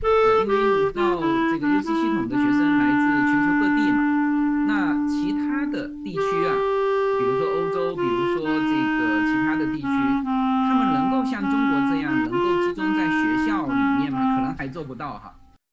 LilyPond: \new Staff \with { instrumentName = "clarinet" } { \time 4/4 \tempo 4 = 132 a'4 g'4 f'8 e'4 d'8 | e'4 d'2.~ | d'1~ | d'4. g'2~ g'8~ |
g'4. f'4 dis'4.~ | dis'4. cis'4 c'4.~ | c'4 cis'4. dis'8 f'4 | dis'2 cis'4 c'4 | }